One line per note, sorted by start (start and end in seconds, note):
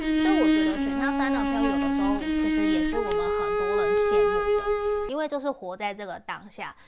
0.00 0.72 D#4
0.74 2.19 C#4
2.20 2.92 D#4
2.92 5.09 G#4